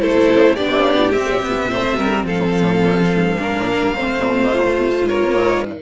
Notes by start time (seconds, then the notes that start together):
0.00 A3 E4 A4 C5
0.54 B3 D4 G4 D5
1.11 C4 E5
1.42 B3
1.70 A3 C5
1.97 G3 A#4
2.23 F3 A4 F5
3.39 A#3 D4 A#4
3.95 A3 C4 C5
4.52 F4
5.08 A#3 A#4 C#5